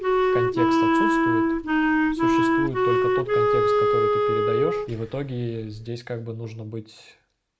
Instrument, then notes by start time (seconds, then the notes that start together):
clarinet
0.00 F#4
0.53 E4
1.63 D#4
2.15 E4
2.71 F#4
3.25 G#4